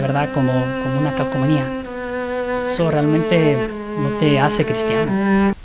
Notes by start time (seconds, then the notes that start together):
0.00 C4
1.85 B3
2.79 A3
3.69 G#3
4.62 A3
5.07 G3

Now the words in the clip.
¿verdad? Como, como una calcomanía. Eso realmente no te hace cristiano.